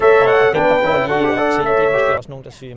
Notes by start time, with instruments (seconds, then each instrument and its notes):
0.00 tuba A3, trombone A4, horn C#5, trumpet E5
0.26 trumpet F#5
0.53 tuba B3, trombone D4, horn B4, trumpet G5
0.82 tuba C#4, trombone E4
1.06 tuba D4, trombone F#4, horn A4, trumpet F#5
1.23 trombone G4
1.36 trombone A4, horn D5
1.61 tuba A3, horn C#5, trumpet E5
1.93 trombone G4